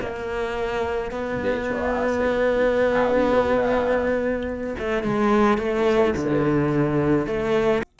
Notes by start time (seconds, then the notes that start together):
0.00 A#3
1.11 B3
4.78 A3
5.03 G#3
5.58 A3
6.16 D3
7.26 A3